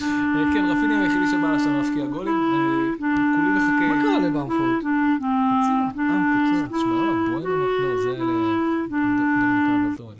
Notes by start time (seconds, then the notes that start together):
0.00 D4
2.23 E4
2.98 D4
4.46 E4
4.81 D4
5.18 C4
5.94 D4
6.69 E4
7.41 F#4
8.15 E4
8.88 D4